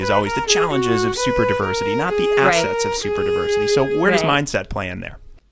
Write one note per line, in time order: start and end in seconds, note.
0.00 0.23 B4
0.24 0.47 A#4
0.47 0.70 G#4
0.70 1.16 F#4
1.16 1.62 B4
1.62 2.07 A#4
2.09 2.54 G#4
2.54 3.00 A#4
3.01 4.39 G#4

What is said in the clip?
is always the challenges of super diversity not the assets right. of super diversity so where does mindset play in there